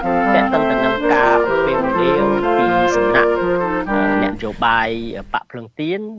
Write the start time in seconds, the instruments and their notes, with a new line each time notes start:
0.00 bassoon F3, clarinet C4, oboe A4, flute F5
0.24 bassoon G3
0.50 bassoon A3, oboe C5, flute E5
0.96 bassoon A#3, clarinet D4, flute D5
1.20 clarinet F4, oboe A#4
1.45 bassoon E3, clarinet G4, flute C5
1.72 clarinet C4, oboe A4
1.82 oboe G4
1.93 bassoon F3, clarinet F4, oboe A4
2.17 bassoon G3, oboe A#4
2.40 bassoon A3, oboe C5, flute F5
2.65 bassoon F3
2.90 bassoon A#3, flute D5
3.13 oboe A#4
3.36 bassoon F3, flute C5
3.59 clarinet D#4, oboe A4
3.85 bassoon G3, clarinet D4, oboe G4, flute A#4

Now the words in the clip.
តេតិនទៅនឹងការអំពាវនាវពីសំណាក់អ្នកនយោបាយបកភ្លឹងទៀន